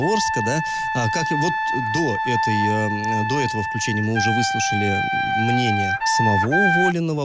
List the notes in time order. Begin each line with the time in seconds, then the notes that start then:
0.00 A5
4.14 G5
6.00 A5
6.50 G5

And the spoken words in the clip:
Орска, да. А как вот до этой э, до этого включения мы уже выслушали мнение самого уволенного,